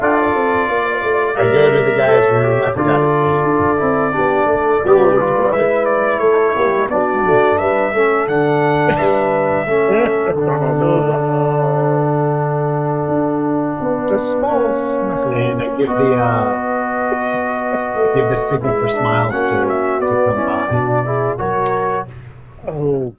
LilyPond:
<<
  \new Staff \with { instrumentName = "trumpet" } { \time 4/4 \tempo 4 = 87 d''2 e''2 | d''1 | e''8 d''8 cis''4 d''4 e''4 | fis''4 e''2 fis''4~ |
fis''1~ | fis''2. dis''4~ | dis''2. e''4 | fis''8 e''8 d''2 cis''4 | }
  \new Staff \with { instrumentName = "horn" } { \time 4/4 a'4 d''2 cis''4 | a'2 g'8 a'8 b'4~ | b'4 a'8 g'8 fis'4 b'8 a'8~ | a'4 b'4 a'2~ |
a'1 | b'4 cis''2 b'4~ | b'1 | fis'4. e'8 fis'8 gis'8 ais'4 | }
  \new Staff \with { instrumentName = "trombone" } { \time 4/4 f'2 ais'4 a'8 g'8 | f'4. e'8 d'4 g'8 f'8 | e'2 d'4. cis'8 | d'2 cis'4 d'4~ |
d'1~ | d'4 cis'2 fis'4~ | fis'2. e'8 d'8 | cis'4 b8 cis'8 d'8 e'8 fis'4 | }
  \new Staff \with { instrumentName = "tuba" } { \time 4/4 d'8 c'8 ais8 a8 g4 a4 | d4 d'8 c'8 b8 a8 g4 | gis4 a8 ais8 b8 a8 g8 a8 | d4 g4 a4 d4~ |
d2. d'4 | b4 ais2 b4~ | b2 a4 gis4 | ais4 b4 b,4 fis4 | }
>>